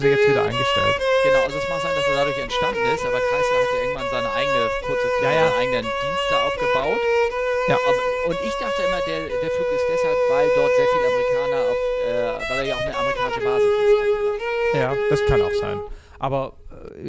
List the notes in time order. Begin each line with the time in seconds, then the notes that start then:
0.00 G#4
0.51 C#5
0.98 C5
1.49 C#5
2.49 B4
2.73 A#4
2.97 B4
3.98 C#5
4.81 B4
5.82 C#5
6.57 B4
6.83 A#4
7.30 B4
8.30 C#5
9.29 B4
12.39 E5
12.64 D#5
12.92 C#5
13.16 B4
13.28 A#4
13.39 G#4
14.38 A#4
14.88 G#4